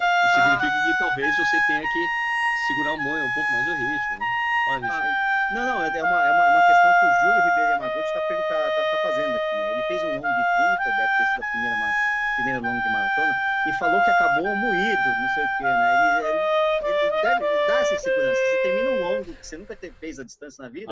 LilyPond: \new Staff \with { instrumentName = "clarinet" } { \time 4/4 \tempo 4 = 100 f''4 fis''4 gis''4 ais''4~ | ais''4 gis''2 ais''4 | g''2 f''2~ | f''4 dis''2.~ |
dis''4 f''4 g''4 gis''4~ | gis''4 g''2 f''4 | g''2 f''4 dis''4 | d''8 dis''16 f''16 d''4 c''2 | }